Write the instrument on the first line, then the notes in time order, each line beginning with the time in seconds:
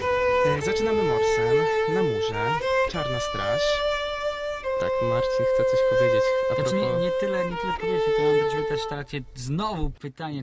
violin
0.00 B4
0.60 A4
2.32 A#4
2.61 C5
2.93 D5
4.63 C5
7.50 A#4
7.80 A4